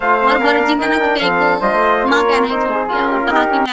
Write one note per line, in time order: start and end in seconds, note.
0.00 0.39 A3
0.00 0.20 F4
0.00 0.39 C5
0.00 0.79 F5
0.20 0.40 C4
0.39 0.79 A#3
0.39 0.78 D4
0.39 1.19 A#4
0.78 1.21 D#3
0.78 0.98 D#4
0.78 1.18 G5
1.00 1.20 D4
1.18 1.61 F3
1.18 1.60 C4
1.18 1.60 A4
1.18 1.58 F5
1.60 1.71 G3
1.60 2.50 F4
1.60 2.08 C5
1.60 2.06 D#5
1.71 2.09 A3
2.06 2.49 A#3
2.06 2.68 A#4
2.06 2.46 C#5
2.48 2.89 C4
2.48 2.88 D#4
2.48 2.88 C5
2.69 3.09 G#4
2.88 3.30 C#4
2.88 3.28 F4
2.88 3.66 A#4
3.09 3.19 G4
3.21 3.31 F4
3.29 3.49 D#4
3.29 3.66 D#4
3.29 3.66 G4
3.49 3.66 C#4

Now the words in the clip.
और भरत जी ने ना कई को माँ कहना ही छोड़ दिया और कहा कि मैं